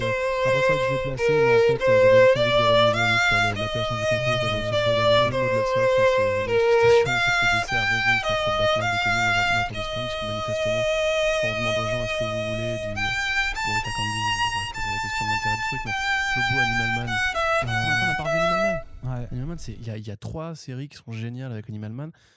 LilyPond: \new Staff \with { instrumentName = "violin" } { \time 4/4 \tempo 4 = 102 c''2 ais'4 c''4 | d''4 f''4 dis''2 | d''4 c''2 ais'4 | f''4 g''4 dis''4 f''4~ |
f''8 dis''2.~ dis''8~ | dis''2 g''4 a''8 ais''8~ | ais''4 a''2 g''4~ | g''4 fis''8 e''8 fis''4 e''4 | }